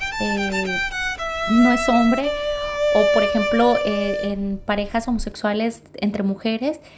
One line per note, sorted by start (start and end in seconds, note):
0.00 0.11 G5
0.11 0.37 A5
0.37 0.50 G5
0.51 0.65 A5
0.65 0.91 G5
0.91 1.17 F#5
1.18 2.22 E5
2.23 4.32 D5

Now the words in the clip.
eh, no es hombre, O por ejemplo, eh, en parejas homosexuales entre mujeres,